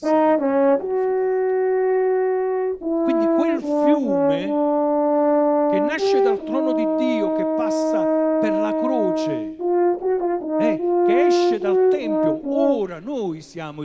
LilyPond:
\new Staff \with { instrumentName = "horn" } { \time 4/4 \tempo 4 = 150 dis'4 cis'4 fis'2~ | fis'2. e'4~ | e'4 d'4 cis'4 d'4~ | d'2. g'4 |
dis'1~ | dis'1 | f'4 fis'8 f'8 dis'4 f'4~ | f'4 fis'4 dis'4 cis'4 | }